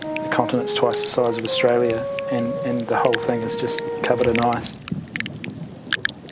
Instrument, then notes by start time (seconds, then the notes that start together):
horn
0.00 D#4
0.53 G#4
1.15 A#4
1.45 C5
1.71 C#5
2.86 A#4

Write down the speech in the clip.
the continent's twice the size of Australia, and, and the whole thing is just covered in ice.